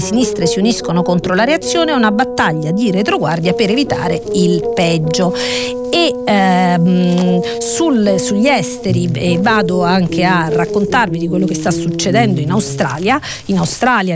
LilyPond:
\new Staff \with { instrumentName = "tuba" } { \time 4/4 \tempo 4 = 149 fis8 gis8 ais8 fis8 b4 fis4 | b1~ | b8 ais4 b8 ais8 gis4 ais8~ | ais8 b2.~ b8~ |
b2 ais2 | b2 b,4 b8 a8 | gis8 fis8 e4 a8 gis8 fis8 e8 | dis4 e4 c4 cis4 | }